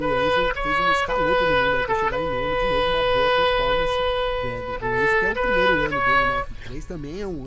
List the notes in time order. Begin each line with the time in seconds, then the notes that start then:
0.00 B4
0.55 C#5
1.08 B4
1.88 A4
2.11 B4
4.81 A4
5.35 B4
5.90 C#5